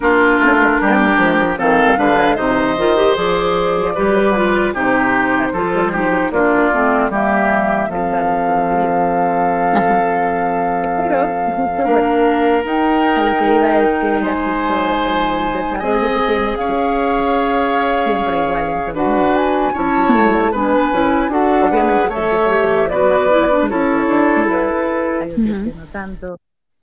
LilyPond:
<<
  \new Staff \with { instrumentName = "flute" } { \time 4/4 \tempo 4 = 76 ais'2 f''4 dis''4 | d''2 c''2 | d''4 e''4 f''2~ | f''1 |
g''2 gis''2~ | gis''4 f''2. | fis''8 gis''8 a''4 gis''4 fis''4 | e''4 d''4 cis''4 b'4 | }
  \new Staff \with { instrumentName = "oboe" } { \time 4/4 f'4 g'4 a'8 b'8 c''4~ | c''4 b'4 g'4 a'8 g'8 | f'4 g'4 a'2~ | a'2. ais'4~ |
ais'2 c''2 | dis''4 cis''2. | b'4 cis''4 b'4 a'8 b'8 | cis''4 b'4 a'2 | }
  \new Staff \with { instrumentName = "clarinet" } { \time 4/4 d'2 c'8 d'8 dis'8 f'16 g'16 | gis'4 g'8 f'8 dis'4 f'8 dis'8 | d'8 c'8 ais4 c'2~ | c'2. d'4 |
dis'1 | gis'1 | fis'4 e'4 d'8 e'8 fis'8 gis'8 | a'8 g'8 fis'8 e'16 d'16 e'2 | }
  \new Staff \with { instrumentName = "bassoon" } { \time 4/4 ais8 a8 g8 f8 dis8 d8 c8 dis8 | f4 g4 c4 f4 | ais8 a8 g4 f2~ | f2. ais4 |
dis'4 dis4 gis2 | c'4 cis'2. | d'4 cis'8 a8 b8 cis'8 d'4 | a4 b4 cis'8 d'8 e'4 | }
>>